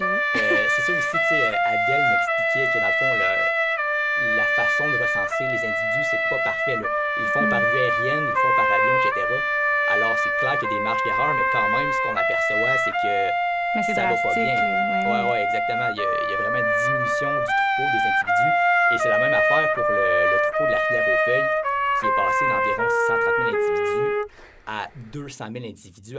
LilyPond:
\new Staff \with { instrumentName = "trumpet" } { \time 4/4 \tempo 4 = 79 d''4. e''8 f''4 e''4~ | e''4 d''2 e''4~ | e''4 d''2 c''4 | d''2 c''2 |
e''4 f''2.~ | f''4 d''2 g''4 | f''4 dis''4 d''4 dis''4~ | dis''8 cis''8 c''4 ais'4 gis'4 | }